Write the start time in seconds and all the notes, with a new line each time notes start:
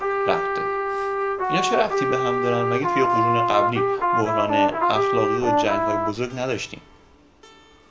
0.00 G4
1.39 F#4
1.89 G4
2.83 F4
3.75 G4
4.00 F4
4.25 E4
4.48 D4
4.72 E4
4.81 F4
4.94 G4
5.43 D4
5.66 E4